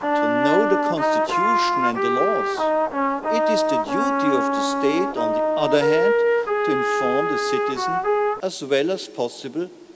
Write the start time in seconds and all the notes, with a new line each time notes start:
0.01 D4
0.97 D#4
1.29 F4
1.95 G4
2.58 D#4
2.90 C#4
3.24 D#4
3.87 C#4
5.15 D#4
5.79 A#4
6.46 G#4
7.75 F#4
8.04 G#4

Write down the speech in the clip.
to know the constitution and the laws, it is the duty of the state, on the other hand, to inform the citizen as well as possible